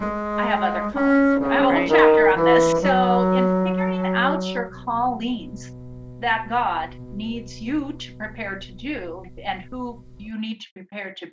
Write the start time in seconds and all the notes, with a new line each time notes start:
0.00 G#3
0.93 C#4
1.39 C#3
1.87 D#3
2.35 E3
2.81 F#3
4.69 B2